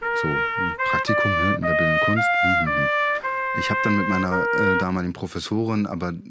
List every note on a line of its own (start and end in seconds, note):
0.01 0.78 A#4
0.78 1.04 C5
1.07 1.60 D5
1.62 2.16 D#5
2.16 2.65 F5
2.65 3.19 D5
3.23 4.30 C5
4.30 4.83 A#4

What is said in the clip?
So Praktikum in der bildenden Kunst. Hm, hm, hm. Ich habe dann mit meiner äh, damaligen Professorin, aber